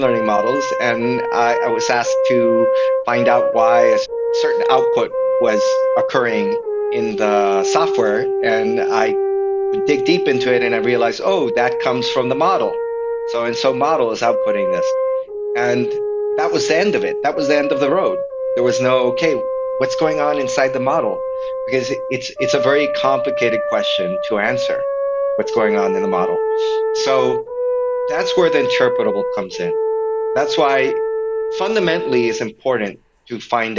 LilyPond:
\new Staff \with { instrumentName = "horn" } { \time 4/4 \tempo 4 = 59 c''4 ais'4 c''4 cis''8 c''8 | ais'4 c''4 ais'8 gis'8 g'4~ | g'2. ais'4~ | ais'2 c''4 gis'4~ |
gis'4 cis''4 c''2~ | c''2 d''2 | cis''4 a'2 b'4~ | b'4 a'2. | }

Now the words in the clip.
learning models. And I, I was asked to find out why a certain output was occurring in the software and I would dig deep into it and I realized, oh, that comes from the model. So and so model is outputting this. And that was the end of it. That was the end of the road. There was no, okay, what's going on inside the model? Because it's it's a very complicated question to answer. What's going on in the model? So that's where the interpretable comes in. That's why fundamentally it's important to find